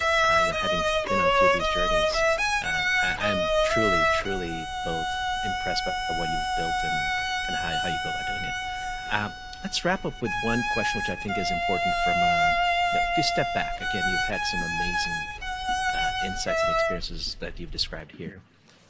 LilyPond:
\new Staff \with { instrumentName = "violin" } { \time 4/4 \tempo 4 = 113 e''4 dis''4 cis''4 dis''4 | e''8 gis''8 fis''4 dis''4 e''4 | fis''1~ | fis''1~ |
fis''2.~ fis''16 gis''8.~ | gis''4~ gis''16 f''2~ f''8.~ | f''2 fis''4 gis''4~ | gis''4 fis''2 e''4 | }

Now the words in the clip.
uh, you know, having been on a few of these journeys, uh, I, am truly, truly both impressed by what you've built and and how how you go about doing it. Um, let's wrap up with one question, which I think is important. From uh, you know, if you step back again, you've had some amazing uh, insights and experiences that you've described here.